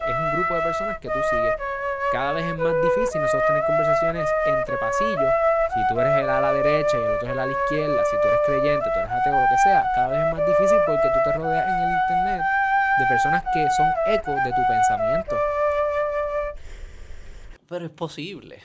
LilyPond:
\new Staff \with { instrumentName = "flute" } { \time 4/4 \tempo 4 = 116 e''2 dis''4 cis''4~ | cis''4 b'4 dis''4 e''4 | dis''4 cis''4 e''4 fis''8 e''8 | d''2 cis''4 d''4~ |
d''4 e''8 fis''8 g''4 fis''8 e''8 | d''4 e''4 fis''2 | g''2 fis''4 e''8 fis''16 g''16 | fis''4 e''8 d''2~ d''8 | }